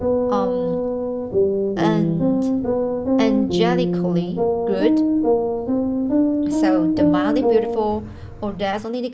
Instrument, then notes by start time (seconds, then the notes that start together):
tuba
0.00 B3
1.32 G3
1.75 E3
2.19 C4
2.64 B3
3.05 C4
3.48 F3
4.37 A#3
4.79 D#4
5.24 A#3
5.66 C4
6.09 D4
6.51 D#4
6.97 D4
7.41 A#3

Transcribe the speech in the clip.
um, and angelically good? So divinely beautiful or dazzlingly